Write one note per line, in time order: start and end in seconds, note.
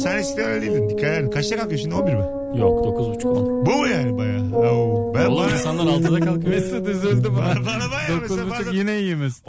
0.00 0.65 C#4
0.65 1.94 G#3
1.95 2.58 C#4
2.58 3.22 A#3
3.22 4.51 B3
4.52 5.16 A#3
5.16 5.79 B3
5.79 6.43 E3
6.45 7.09 F#3
7.09 7.74 B2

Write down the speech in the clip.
Sen eskiden öyle değildin. Dikkat edin. Kaçta kalkıyorsun şimdi? 11 mi? Yok 9.30-10. Bu mu yani baya? Ben Oğlum bana, insanlar 6'da kalkıyor. Mesut üzüldü bana. bana, bana baya mesela bazen yine iyi Mesut.